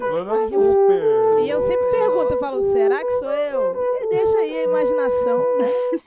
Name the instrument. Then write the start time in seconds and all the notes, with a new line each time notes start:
horn
0.00 B4
0.28 A4
0.51 G4
1.00 A4
1.48 B4
2.52 G4
2.99 B4
3.25 D5
3.51 C5
3.74 B4
4.01 A4
4.50 B4